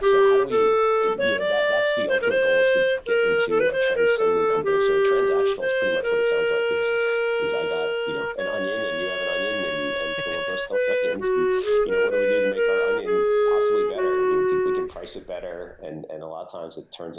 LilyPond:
\new Staff \with { instrumentName = "clarinet" } { \time 4/4 \tempo 4 = 129 g'4 a'4. cis''8 d''4~ | d''8 c''16 ais'16 c''4. ais'4 a'16 b'16 | c''8 ais'8 a'4 g'2 | c''4 ais'2.~ |
ais'2 cis''2~ | cis''2. b'4 | fis'4 gis'8 ais'8 b'4 ais'4 | gis'2 fis'2 | }